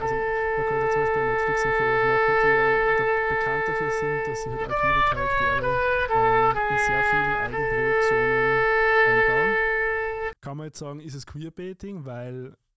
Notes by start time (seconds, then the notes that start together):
0.00 A4
4.69 D5
5.15 C#5
5.61 B4
6.09 A4
6.54 G#4
7.51 A4